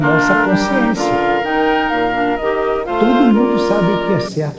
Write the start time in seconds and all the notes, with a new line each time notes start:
0.00 A#3 D4 F4 A#4
0.27 A3
0.46 G3 G4
0.69 D#4
0.94 D3 F4 A#4 F5
1.43 D#3 D#4 G5
1.89 A#2 F5
2.13 D4
2.36 D#3 G4 D#5
2.84 A3 F4 C5 F5
3.32 A#3 A#4 D5